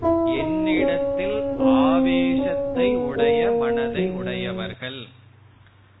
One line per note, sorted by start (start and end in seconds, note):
0.02 0.37 E4
0.37 0.77 D#4
0.79 1.58 C#4
1.59 2.38 C4
2.38 2.75 C#4
2.75 3.14 B3
3.16 3.95 A#3
3.95 4.74 F#3